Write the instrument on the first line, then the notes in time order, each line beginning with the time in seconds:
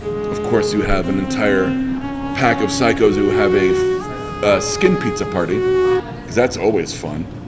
viola
0.01 G#3
1.02 C4
2.00 C#4
3.00 F#4
4.00 G#4
5.50 F#4